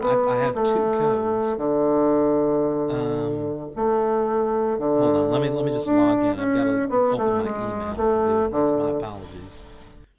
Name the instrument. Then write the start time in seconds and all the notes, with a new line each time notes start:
bassoon
0.00 B3
0.54 A3
1.57 D3
3.76 A3
4.78 D3
5.84 D4
6.36 C#4
6.89 B3
7.17 A3
7.43 G#3
7.96 A3
8.51 D3